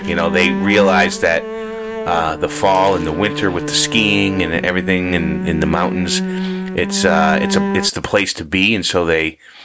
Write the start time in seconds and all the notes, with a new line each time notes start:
0.00 G3
1.11 A3
2.26 D3
4.53 F#3
6.78 G3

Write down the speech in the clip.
You know, they realize that uh, the fall and the winter with the skiing and everything in, in the mountains, it's uh it's a it's the place to be, and so they